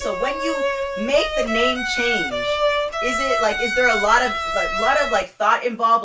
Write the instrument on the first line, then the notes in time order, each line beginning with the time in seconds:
violin
0.00 C#5
1.16 D#5
1.47 E5
1.75 F#5
2.31 D5
2.92 E5
3.48 F#5
4.07 E5